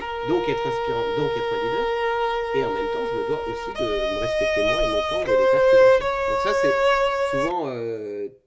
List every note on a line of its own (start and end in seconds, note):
0.00 3.74 A#4
3.74 5.24 D#5
5.26 6.00 C5
6.00 7.50 C#5